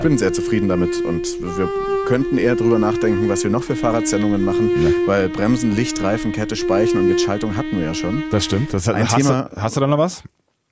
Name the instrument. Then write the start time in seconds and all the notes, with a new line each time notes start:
viola
0.00 F4
1.45 G4
2.20 F4
3.67 D#4
4.38 F4
5.12 D#4
6.57 F4
7.30 D#4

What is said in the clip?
bin sehr zufrieden damit und wir könnten eher drüber nachdenken, was wir noch für Fahrradsendungen machen, ja. weil Bremsen, Licht, Reifen, Kette, Speichen und jetzt Schaltung hatten wir ja schon. Das stimmt. Das hat, ein hast, Thema, du, hast du da noch was?